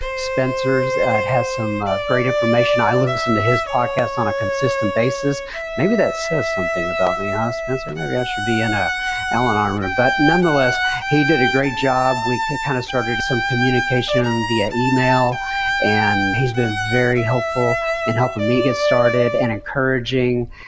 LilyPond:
\new Staff \with { instrumentName = "violin" } { \time 4/4 \tempo 4 = 98 c''2. d''4~ | d''4 e''4 cis''2~ | cis''4 e''2.~ | e''4 fis''2. |
g''4 fis''4 g''4 a''4~ | a''4 g''2 d''16 ais''8. | a''4 g''2 fis''4 | e''2 d''2 | }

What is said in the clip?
Spencer's, uh, it has some uh, great information. I listen to his podcast on a consistent basis. Maybe that says something about me, huh, Spencer? Maybe I should be in a Al Anon room. But nonetheless, he did a great job. We kind of started some communication via email, and he's been very helpful and helping me get started and encouraging.